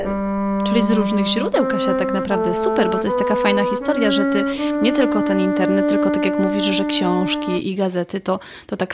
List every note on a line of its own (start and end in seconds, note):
0.04 1.52 G3
1.52 2.28 C4
2.28 3.04 A3
3.05 3.80 B3
3.80 4.56 C#4
4.56 7.60 D4